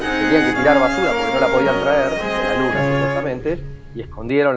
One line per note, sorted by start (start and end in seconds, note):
0.00 0.56 C4
0.00 0.53 D#4
0.00 1.10 G#4
0.00 0.55 F#5
0.53 2.17 C#4
0.53 1.08 C#4
0.53 1.64 F5
1.08 1.63 A#3
1.08 2.19 A#4
1.63 2.17 F#3
1.63 2.74 D#5
2.17 2.74 G#3
2.17 2.72 C4
2.17 3.29 G#4
2.74 3.28 C#3
2.74 3.29 F4
2.74 3.30 C#5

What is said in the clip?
tenían que tirar basura porque no la podían traer de la luna supuestamente, y escondieron